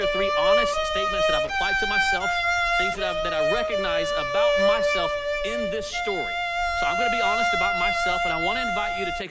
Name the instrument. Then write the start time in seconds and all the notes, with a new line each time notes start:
violin
0.00 D5
0.73 D#5
1.48 G5
2.20 F5
2.97 D#5
3.70 D5
5.91 F5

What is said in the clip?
are three honest statements that I've applied to myself, things that, I've, that I recognize about myself in this story. So I'm going to be honest about myself, and I want to invite you to take